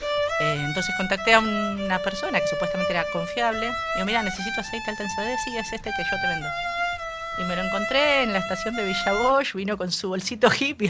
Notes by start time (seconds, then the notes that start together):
0.01 D5
0.29 E5
0.55 F#5
1.17 E5
1.77 D5
3.51 E5
4.06 F#5
4.38 G5
4.63 A5
5.84 G5
6.41 F5
6.98 E5
8.72 F5